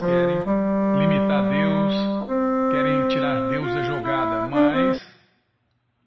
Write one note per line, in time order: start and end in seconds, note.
0.00 0.45 F3
0.45 2.25 G3
2.27 3.61 C4
3.61 4.03 F4
4.03 4.48 E4
4.53 4.72 D4
4.72 4.95 C4